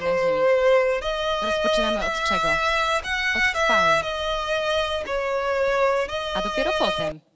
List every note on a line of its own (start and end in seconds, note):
0.00 1.01 C5
1.01 2.00 D#5
2.00 3.01 E5
3.04 3.54 F#5
3.54 4.02 E5
4.02 5.03 D#5
5.06 6.08 C#5
6.08 7.10 D#5